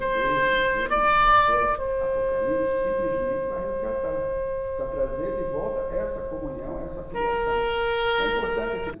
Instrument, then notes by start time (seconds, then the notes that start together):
oboe
0.00 C5
0.89 D5
1.78 C5
7.13 A#4